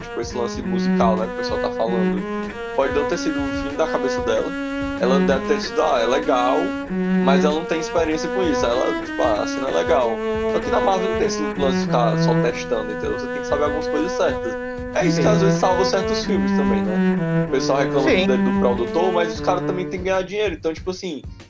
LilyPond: \new Staff \with { instrumentName = "cello" } { \time 4/4 \tempo 4 = 96 ais8 gis8 fis4 b4 fis8 gis8 | ais8 b8 cis'4 b4 cis'4 | fis8 gis8 ais8 b8 cis'4 fis4 | ais4 b4 e'8 dis'8 cis'8 b8 |
a4 b8 a8 gis8 fis8 e4 | b1 | e4 b8 a8 g4 fis8 e8 | d4 g4 a4 d4 | }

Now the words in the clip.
tipo, esse lance musical, né, que o pessoal tá falando, pode não ter sido vindo da cabeça dela. Ela deve ter sido, ah, é legal, mas ela não tem experiência com isso. Ela, tipo, ah, a cena é legal. Só que na Marvel não tem esse lance de ficar só testando, entendeu? Você tem que saber algumas coisas certas. É isso Sim. que às vezes salva certos filmes também, né? O pessoal reclama do, do produtor, mas os caras também têm que ganhar dinheiro. Então, tipo assim,